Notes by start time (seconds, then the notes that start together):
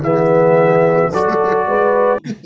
0.00 E3 B3 G#4 E5
1.12 F#3 F#4 A4 D5
1.66 G#3 B4